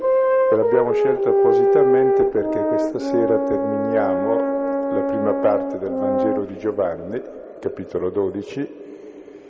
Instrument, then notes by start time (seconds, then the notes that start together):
horn
0.00 C5
0.60 A#4
0.86 G#4
1.15 G4
2.34 D#4
2.92 C#4
5.86 C4